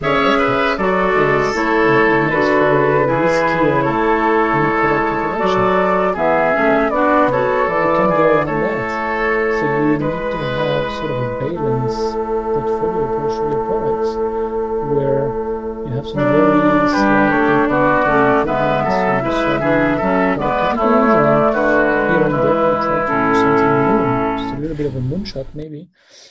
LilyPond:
<<
  \new Staff \with { instrumentName = "flute" } { \time 4/4 \tempo 4 = 78 e''4 d''4 cis''4 b'4~ | b'4 cis''2 d''4 | e''4 d''8 cis''8 d''4 cis''4~ | cis''4 b'2 cis''4~ |
cis''1~ | cis''4 d''4 b'8 cis''8 d''4 | e''2~ e''8 d''8 cis''8 d''8 | b'2 a'2 | }
  \new Staff \with { instrumentName = "oboe" } { \time 4/4 cis''8 b'8 a'2. | gis'4 a'2. | gis'4 fis'8 a'4 gis'8 a'4~ | a'4 b'2 a'4~ |
a'1~ | a'2 g'4 fis'4 | b'8 a'8 b'8 gis'8 a'8 b'8 e'4 | fis'4 e'2. | }
  \new Staff \with { instrumentName = "clarinet" } { \time 4/4 gis'4 fis'4 e'4 fis'4 | e'2. fis'4 | b8 cis'8 d'8 fis'8 e'2~ | e'1~ |
e'1~ | e'4 d'2~ d'8 cis'8 | b4 e'8 d'8 cis'8 b8 a4~ | a8 gis16 fis16 gis4 cis'2 | }
  \new Staff \with { instrumentName = "bassoon" } { \time 4/4 cis'4 fis8 gis8 a4 d4 | e4 a4 gis4 fis4 | e8 a8 b4 e4 a4~ | a4 gis2 a4~ |
a1~ | a4 fis4 g8 a8 b8 a8 | gis8 fis8 gis8 e8 fis8 gis8 a4 | d4 e4 a,2 | }
>>